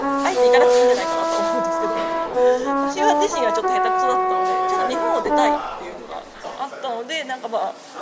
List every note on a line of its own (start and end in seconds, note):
0.00 0.32 C#4
0.32 0.97 B3
0.97 2.29 E4
2.33 2.62 B3
2.62 2.95 C#4
2.95 3.28 D4
3.31 3.62 E4
3.62 4.91 F#4
4.91 5.24 E4
5.27 5.60 D4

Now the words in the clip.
あえて行かなくていいんじゃないかなと思うんですけど私は自身はちょっと下手くそだったのでちょっと日本を出たいっていうのがあったのでなんかまあ、